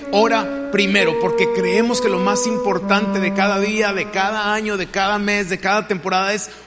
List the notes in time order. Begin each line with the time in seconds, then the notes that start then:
0.00 C#4
0.97 A#3
1.87 B3
2.79 G3
3.70 G#3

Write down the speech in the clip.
Ora primero, porque creemos que lo más importante de cada día, de cada año, de cada mes, de cada temporada es